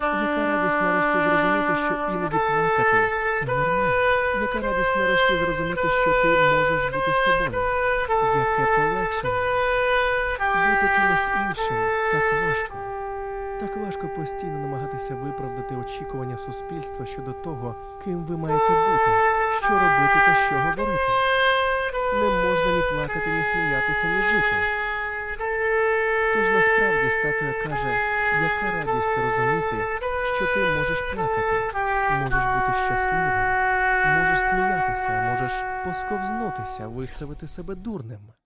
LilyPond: \new Staff \with { instrumentName = "oboe" } { \time 4/4 \tempo 4 = 52 d'2 a'4 b'4 | c''4 b'4 c''8 b'8 a'4 | b'4 g'4 a'4 g'4~ | g'1 |
a'4 g'4 c''4 b'4 | gis'2 a'2 | gis'4 a'4 b'4 a'8 g'8 | fis'1 | }